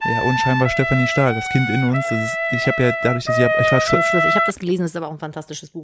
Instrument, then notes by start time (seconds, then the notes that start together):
trumpet
0.01 A5
0.65 E5
1.26 F#5
1.92 E5
3.26 D#5
3.86 E5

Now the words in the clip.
ja, und scheinbar Stefanie Stahl, das Kind in uns, ist, ich habe ja dadurch, dass ich, hab, ich war, zu, Schlürf, schlürf. Ich habe das gelesen, das ist aber auch ein fantastisches Buch.